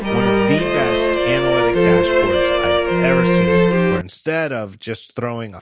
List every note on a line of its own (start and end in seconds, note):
0.00 0.57 G3
0.00 0.57 G4
0.00 0.57 A#4
0.00 1.15 D#5
0.57 1.16 A3
0.57 3.71 F4
0.57 1.43 C5
1.15 1.73 A#3
1.15 1.72 D5
1.48 1.74 A#4
1.73 2.01 F3
1.73 2.02 A4
1.73 2.30 C5
2.01 2.30 A3
2.01 2.60 C5
2.31 2.88 A#3
2.31 2.86 D5
2.60 3.45 A#4
2.86 4.01 F3
2.86 4.00 C5
3.45 3.71 A4
3.71 4.00 D#4
3.71 3.99 G4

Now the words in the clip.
One of the best analytic dashboards I've ever seen where instead of just throwing a